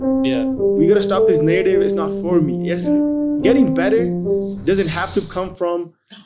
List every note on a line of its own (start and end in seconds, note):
0.00 0.57 C4
0.57 1.14 G3
1.14 1.70 A3
1.70 2.26 G3
2.27 2.84 F3
2.84 3.40 D4
3.42 3.96 C4
3.96 4.24 F3
4.24 4.53 G3